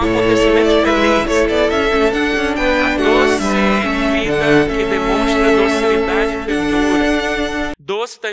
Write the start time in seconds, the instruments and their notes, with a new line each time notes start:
0.00 cello A2, viola E4, violin A4 C#5
0.40 cello A3
0.64 violin D5
0.83 cello G#3, violin B4 E5
1.26 cello A3, violin A4 C#5
1.49 cello B3, violin D5
1.70 cello C#4, violin E5
1.90 cello A3, viola C#4
2.12 cello D4, viola D4, violin F#5
2.36 cello C#4
2.55 cello B3, violin B4 G5
2.96 cello A3, violin F#4 F#5
3.39 cello G3, violin B4 E5
3.82 cello A3, viola C#4, violin A4
4.24 cello D3, viola D4, violin F#5
4.67 cello A3, viola C#4, violin E5
6.47 viola D4, cello D4, violin F#5